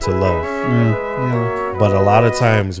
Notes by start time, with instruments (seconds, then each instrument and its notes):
0.00 bassoon E4, horn G#4, flute B4, trumpet E5
0.21 bassoon D#4
0.42 bassoon C#4, flute C#5
0.85 bassoon G#3, flute B4
1.29 bassoon A#3, horn F#4, flute C#5
1.73 bassoon B3, flute B4, trumpet D#5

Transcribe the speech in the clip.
to love. Yeah. Yeah. But a lot of times